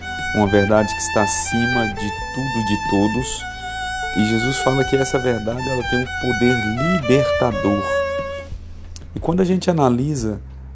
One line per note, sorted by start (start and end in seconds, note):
0.00 0.46 F#5
0.46 0.70 G5
0.76 1.44 A5
1.44 1.93 G5
1.96 3.38 A5
3.38 5.56 F#5
5.57 5.80 A5
5.80 6.04 G5
6.05 6.77 F#5
6.77 7.01 E5
7.02 7.50 D5
7.51 8.48 C#5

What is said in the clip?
uma verdade que está acima de tudo e de todos. E Jesus fala que essa verdade ela tem o um poder libertador. E quando a gente analisa